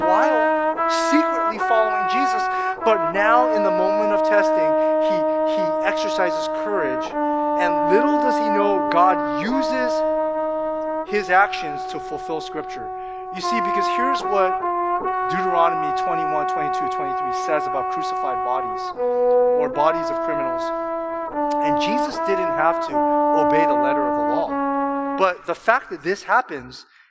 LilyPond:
\new Staff \with { instrumentName = "trombone" } { \time 4/4 \tempo 4 = 76 dis'4 e'4 fis'4. e'8 | dis'1~ | dis'4 d'2. | dis'2 fis'2~ |
fis'4 f'4 fis'8 f'8 fis'4~ | fis'1 | b4 e'2 d'4 | e'4 d'2 cis'4 | }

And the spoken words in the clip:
while secretly following Jesus. But now in the moment of testing, he, he exercises courage. And little does he know God uses his actions to fulfill scripture. You see, because here's what Deuteronomy 21, 22, 23 says about crucified bodies or bodies of criminals. And Jesus didn't have to obey the letter of the law. But the fact that this happens,